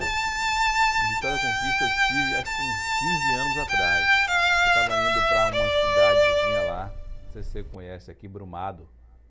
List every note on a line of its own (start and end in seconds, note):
0.00 1.21 A5
1.21 2.44 G5
2.45 3.67 A5
3.68 4.27 G5
4.27 4.88 F5
4.90 5.51 E5
5.52 6.75 D5